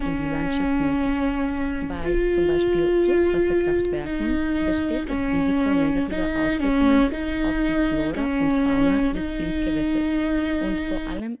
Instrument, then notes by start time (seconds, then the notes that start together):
viola
0.00 C#4
2.03 F4
4.04 D#4
5.08 C#4
6.11 D#4
6.59 C#4
7.11 D#4
8.14 C#4
9.14 D#4